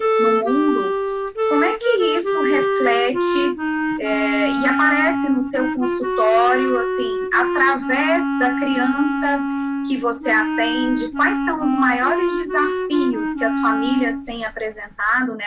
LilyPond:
\new Staff \with { instrumentName = "clarinet" } { \time 4/4 \tempo 4 = 135 a'4 g'2 a'4 | ais'8 a'8 g'2 f'4 | dis'4 cis'2.~ | cis'8 dis'8 f'8 fis'2~ fis'8~ |
fis'8 f'4 cis'2~ cis'8~ | cis'2. dis'4~ | dis'4 cis'4 c'4 f'4 | fis'4 f'8 dis'8 cis'2 | }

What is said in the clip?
no mundo. Como é que isso reflete é, e aparece no seu consultório, assim, através da criança que você atende, quais são os maiores desafios que as famílias têm apresentado, né?